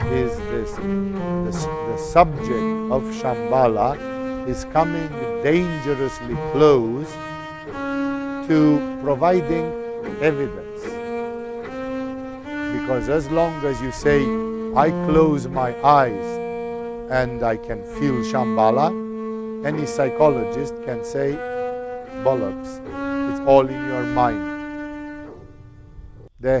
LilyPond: \new Staff \with { instrumentName = "double bass" } { \time 4/4 \tempo 4 = 76 ais8 gis8 g8 f8 dis4 a4 | ais4 c'4 d'8 ais8 dis'4 | dis4 dis'8. cis'4 c'4 ais16~ | ais8. gis4 ais4 c'4 d'16~ |
d'8. dis'4 a4 f4 ais16~ | ais2~ ais8. a4~ a16~ | a4 ais2 b4 | c'4 cis'4 d'2 | }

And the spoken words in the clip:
is this the, the subject of Shambhala is coming dangerously close to providing evidence. Because as long as you say, I close my eyes and I can feel Shambhala, any psychologist can say, bollocks, it's all in your mind. There